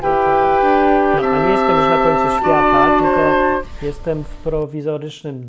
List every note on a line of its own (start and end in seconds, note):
0.00 0.61 E4
0.00 2.40 G4
0.00 1.21 B4
0.00 1.20 G5
0.61 1.20 D4
1.20 2.40 C4
1.20 2.41 E5
1.20 3.62 A5
2.40 3.62 D4
2.40 3.60 F#4
2.40 3.02 D5
3.02 3.62 C5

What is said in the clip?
do opowiadania. No, a nie jestem już na końcu świata, tylko jestem w prowizorycznym